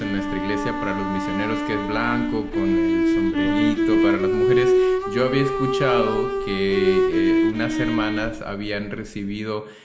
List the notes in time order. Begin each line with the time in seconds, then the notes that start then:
0.00 D4
2.53 E4
3.33 D4
3.76 E4
4.17 F#4
5.00 G4
6.71 F#4
7.11 E4
7.53 D#4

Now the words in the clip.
en nuestra iglesia para los misioneros, que es blanco, con el sombrerito para las mujeres. Yo había escuchado que eh, unas hermanas habían recibido